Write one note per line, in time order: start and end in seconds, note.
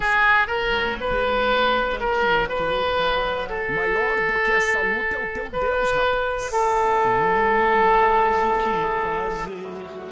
0.00 0.47 G#4
0.47 0.97 A#4
1.00 2.00 B4
2.00 2.48 A#4
2.48 3.48 B4
3.49 5.49 A4
5.52 6.52 B4
6.52 9.48 A4